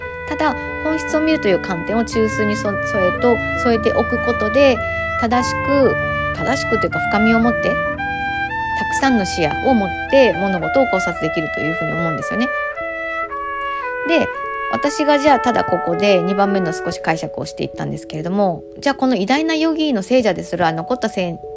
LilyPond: \new Staff \with { instrumentName = "trumpet" } { \time 4/4 \tempo 4 = 113 b'1 | c''4 d''4 e''4 d''4~ | d''4 e''4 c''4 d''4 | e''4 f''4 d''4 g''4 |
a''4 g''2 a''8 g''8 | f''4 e''2 d''4 | e''4 cis''4 b'4 cis''4 | a'2 gis'4 fis'4 | }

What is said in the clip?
ただ本質を見るという観点を中枢に添えと添えておくことで正しく正しくというか深みを持ってたくさんの視野を持って物事を考察できるというふうに思うんですよね。で 私がじゃあただここで2番目の少し解釈をしていったんですけれどもじゃあこの偉大なヨギーの聖者ですら残った生